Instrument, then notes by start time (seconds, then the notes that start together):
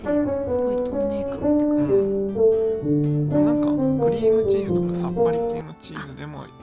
tuba
0.05 D4
0.25 C#4
0.47 B3
0.92 C#4
1.41 D4
1.88 G3
2.35 A3
2.81 D3
3.31 D4
3.77 C4
3.98 A#3
4.20 A3
4.44 G3
4.68 F3
5.16 A#3